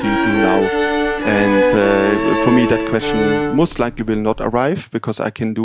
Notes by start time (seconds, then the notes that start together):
0.00 C#4 E4 A#4 G5
0.33 A4
0.60 D4 F#5
1.21 B3 B4 G#5
1.78 A3 E4 C#5 A5
2.99 D3 D4 A4 F#5